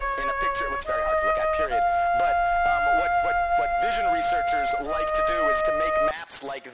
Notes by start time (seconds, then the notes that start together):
0.00 C#5
0.84 D#5
1.69 F5
4.85 D#5